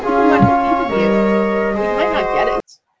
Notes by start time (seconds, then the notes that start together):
0.00 C#4 F4 G#4 F5
0.44 C#5
0.89 G3 A#4 D#5
1.74 G#3 G#4 C5
2.17 F#4